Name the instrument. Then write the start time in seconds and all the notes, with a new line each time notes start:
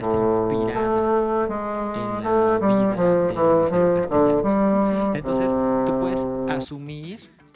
bassoon
0.00 A2
0.74 A3
1.48 G#3
2.23 A3
2.60 G3
2.96 F3
3.34 E3
3.70 F3
4.09 D3
4.42 G3
5.23 C3